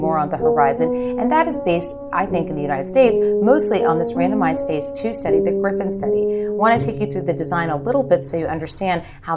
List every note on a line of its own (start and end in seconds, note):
0.00 0.38 F#3
0.40 0.77 A#3
0.77 1.51 B3
1.51 2.26 C#4
2.29 3.04 F#3
3.05 3.78 G#3
3.78 4.14 A#3
4.14 4.50 C4
4.50 5.25 C#4
5.26 6.00 G3
6.00 6.75 G#3
6.76 8.26 C#3